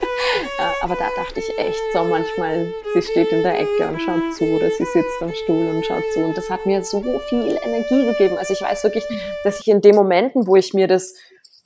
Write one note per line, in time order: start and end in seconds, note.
0.01 0.42 B4
0.42 0.86 C#5
0.87 1.31 B4
1.34 2.82 A4
2.82 3.04 G#4
3.07 3.49 A4
3.49 3.93 G#4
3.93 4.37 E4
4.38 4.80 A4
4.80 5.24 B4
5.27 7.02 A4
7.02 9.62 D5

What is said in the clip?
Aber da dachte ich echt so manchmal, sie steht in der Ecke und schaut zu oder sie sitzt am Stuhl und schaut zu. Und das hat mir so viel Energie gegeben. Also ich weiß wirklich, dass ich in den Momenten, wo ich mir das,